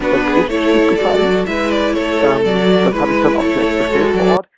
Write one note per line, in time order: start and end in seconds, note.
0.00 0.46 B3
0.00 0.48 D4
0.00 0.25 F#4
0.00 0.49 B4
0.25 0.50 G#4
0.46 0.95 A3
0.46 0.98 E4
0.46 1.47 A4
0.46 0.95 C#5
0.95 1.20 G#3
0.95 1.46 F#4
0.95 1.44 D5
1.20 1.44 F#3
1.46 1.96 G#3
1.46 2.43 E4
1.46 1.95 B4
1.46 1.70 E5
1.70 1.93 D5
1.93 2.45 A3
1.93 2.90 A4
1.93 2.41 C#5
2.44 2.91 F#3
2.44 2.93 F#4
2.44 2.93 D5
2.90 3.40 G#3
2.90 3.89 E4
2.90 3.39 B4
2.90 3.37 B4
3.37 3.91 A3
3.37 4.37 A4
3.37 4.11 C#5
3.89 4.14 G#3
3.89 4.37 F#4
4.14 4.37 F#3
4.14 4.37 D5